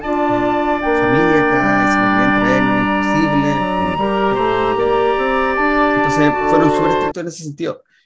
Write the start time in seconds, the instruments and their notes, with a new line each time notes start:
0.00 bassoon D4, clarinet F4, oboe D5, flute A5
0.80 bassoon A#3, clarinet D4, flute G5
1.61 bassoon G3
2.38 flute A#5
3.58 bassoon F#3
3.96 bassoon G3, clarinet G4, oboe A#4
4.34 bassoon A3, oboe C5
4.75 bassoon A#3, oboe D5
5.17 bassoon C4
5.55 bassoon D4, flute A5
6.31 clarinet F#4
6.37 bassoon D3
6.72 oboe C5